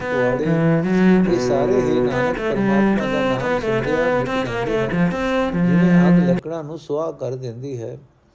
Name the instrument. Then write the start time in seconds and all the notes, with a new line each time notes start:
cello
0.00 B3
0.45 E3
0.83 F#3
1.27 B2
2.11 B3
2.37 A3
2.55 G3
2.99 C4
3.40 B3
3.61 A3
3.84 B3
4.26 C4
4.46 A#3
4.67 A3
4.91 F3
5.11 C4
5.52 F3